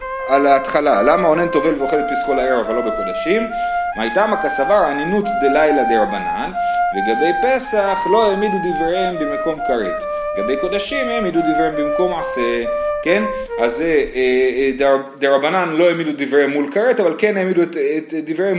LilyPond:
\new Staff \with { instrumentName = "flute" } { \time 4/4 \tempo 4 = 138 c''2 d''4 c''4 | f''2 e''2 | f''4 gis''4 g''4 gis''4 | f''4 g''4 gis''4 f''4 |
g''4. gis''8 ais''4 gis''4 | g''8 f''8 dis''4 f''8 dis''8 d''4~ | d''4 dis''4 f''4 d''4 | c''4 d''4 c''4 ais'4 | }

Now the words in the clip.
על ההתחלה, למה אונן טובל ואוכל את פסחו לערב אבל לא בקודשים? מהייתמה כסבר אנינות דלילה דרבנן, וגבי פסח לא העמידו דבריהם במקום כרת. גבי קודשים העמידו דבריהם במקום עשה, כן? אז אה, אה, דרבנן לא העמידו דבריהם מול כרת, אבל כן העמידו את, את דבריהם